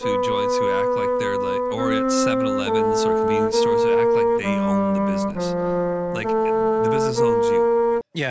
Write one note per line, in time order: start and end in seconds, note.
0.00 1.75 B3
1.75 2.64 C4
2.64 3.50 A3
3.50 4.40 A#3
4.42 5.32 G3
5.34 6.22 F3
6.22 7.12 A3
7.15 8.01 A#3